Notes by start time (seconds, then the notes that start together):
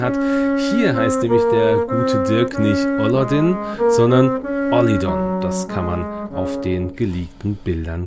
0.00 C#4
0.93 C4
1.28 A#3
1.87 C4
2.52 C#4
3.13 G#3
3.77 A#3
4.08 C4
4.42 C#4
5.04 F#3
5.67 G#3
6.29 C#3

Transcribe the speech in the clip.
hat. Hier heißt nämlich der gute Dirk nicht Olodin, sondern Olidon. Das kann man auf den geleakten Bildern